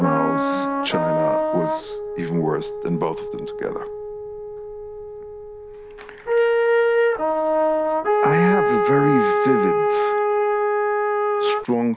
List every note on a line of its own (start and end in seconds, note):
0.00 0.90 C#4
0.91 1.80 D#4
1.80 6.26 G#4
6.26 7.16 A#4
7.18 8.04 D#4
8.04 11.63 G#4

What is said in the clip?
Mao's China was even worse than both of them together. I have a very vivid, strong